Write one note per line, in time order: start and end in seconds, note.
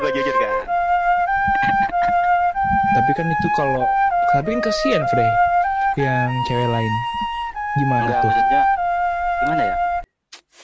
0.00 0.62 C5
0.66 1.26 F5
1.26 1.88 G5
1.90 2.53 F5
2.53 3.14 G5
3.14 3.77 G#5
3.79 4.10 G5
4.10 4.41 F5
4.43 5.01 D#5
5.01 5.63 F5
5.63 5.94 G5
5.97 6.27 G#5
6.27 7.52 A#5
7.54 8.14 G#5
8.14 8.76 G5
8.76 10.01 F5